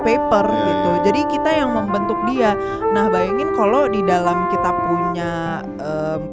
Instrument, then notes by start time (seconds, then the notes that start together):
trombone
0.00 D4
1.87 F4
2.35 G4
2.80 A4
3.27 G4
4.24 F4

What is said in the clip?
paper Iya, gitu. iya, iya. Jadi kita yang membentuk dia. Nah, bayangin kalau di dalam kita punya em,